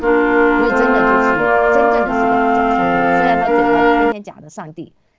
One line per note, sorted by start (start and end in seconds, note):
0.00 0.69 A#3
0.00 0.68 D4
0.00 2.77 F4
0.00 0.68 A#4
0.68 1.36 A3
0.68 1.37 C4
0.68 1.37 C5
1.36 2.05 A#3
1.36 2.06 D5
2.05 2.76 A3
2.05 3.43 C4
2.05 4.12 F5
2.77 3.46 F3
2.77 3.46 A4
3.46 4.12 A#3
3.46 4.12 D4
3.46 4.12 A#4